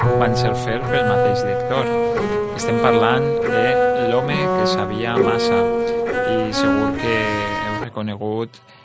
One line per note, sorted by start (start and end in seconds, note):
0.01 0.87 B2
0.87 1.73 B3
1.73 2.17 A#3
2.19 2.58 G#3
2.58 3.45 A#3
3.47 4.30 B3
4.30 5.17 F#3
5.21 6.08 A#3
6.12 6.51 B3
6.51 6.95 C#4
6.96 7.83 D#4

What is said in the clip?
van ser fer pel mateix director. Estem parlant de L'home que sabia massa i segur que heu reconegut